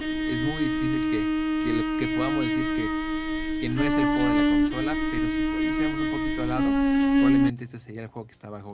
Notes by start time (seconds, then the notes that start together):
0.00 D#4
3.76 D4
4.70 D#4
6.56 C#4